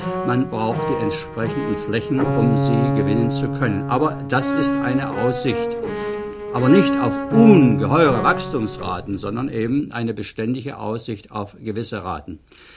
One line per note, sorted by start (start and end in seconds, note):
0.00 0.73 F#3
0.74 1.46 D#3
1.46 2.19 G#3
2.22 4.39 C#3
4.39 5.12 C#4
5.13 5.47 B3
5.47 5.83 A#3
5.86 6.59 G#3
6.61 7.31 C#4
7.31 8.04 C#3
8.07 8.80 F#3